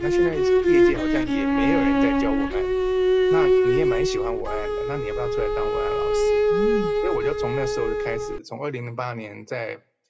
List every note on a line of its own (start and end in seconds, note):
0.00 0.32 F4
0.33 0.63 F#4
0.63 0.95 F4
0.96 1.26 D#4
1.26 2.50 C#4
2.50 4.40 F#4
4.45 8.38 G#4